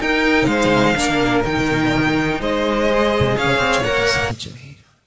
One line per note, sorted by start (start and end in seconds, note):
0.00 0.46 D#4
0.00 0.95 D#4
0.00 0.48 A#4
0.00 0.45 G5
0.45 0.94 G#3
0.45 0.97 C5
0.45 1.41 F5
0.95 1.44 A#3
0.95 1.43 D4
0.95 2.40 A#4
1.45 2.40 D#3
1.45 2.90 D#4
1.45 2.41 G5
2.40 3.36 G#3
2.40 3.36 C5
2.40 3.37 D#5
2.90 3.83 G#4
3.36 3.58 C#4
3.36 4.31 C#5
3.36 3.83 F5
3.58 3.81 C4
3.83 4.31 A#3
3.83 4.31 A#4
3.83 4.31 F#5